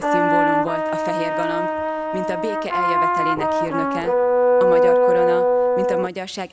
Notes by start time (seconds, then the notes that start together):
0.02 D4
0.66 D#4
2.69 F4
3.39 D#4
3.69 C#4
4.04 B3